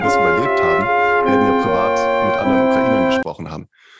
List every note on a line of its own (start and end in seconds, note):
0.00 1.24 C#4
0.00 2.40 F4
0.00 0.42 G#4
0.00 0.40 F5
0.42 0.82 G4
0.42 0.82 E5
0.82 1.64 G#4
0.82 1.22 F5
1.24 1.62 C4
1.24 3.23 G5
1.62 2.42 A#3
1.62 2.44 C#5
2.40 3.23 C4
2.40 3.20 E4
2.40 3.23 C5